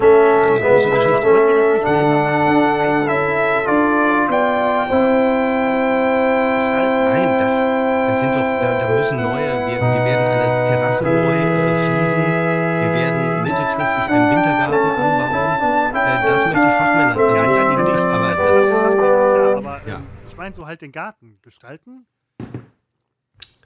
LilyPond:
<<
  \new Staff \with { instrumentName = "trumpet" } { \time 4/4 \tempo 4 = 98 e''2. fis''4~ | fis''4 e''4 d''4 g''4~ | g''1~ | g''2. fis''4~ |
fis''2 e''2~ | e''2 a''8 g''8 fis''8 g''8 | a''2 g''4 f''4 | e''4 d''2. | }
  \new Staff \with { instrumentName = "horn" } { \time 4/4 a'4 b'4 a'2~ | a'2. d''4 | c''1~ | c''2. b'4~ |
b'1~ | b'2 a'2~ | a'1~ | a'2 g'2 | }
  \new Staff \with { instrumentName = "trombone" } { \time 4/4 cis'4 b8 e'8 cis'4 d'4~ | d'4 e'4 f'2 | e'1~ | e'1 |
dis'2 gis'2~ | gis'2 e'4 d'4 | cis'8 d'8 e'8 d'8 e'8 cis'8 d'4 | c'2 b8 a8 b4 | }
  \new Staff \with { instrumentName = "tuba" } { \time 4/4 a4 gis4 a4 d4 | d'4 cis'4 d'4 b4 | c'1~ | c'2 b8 a8 b4 |
b,2 e2~ | e2 cis'4 d'4 | a8 b8 cis'8 b8 cis'8 a8 d'4 | a8 g8 f4 g2 | }
>>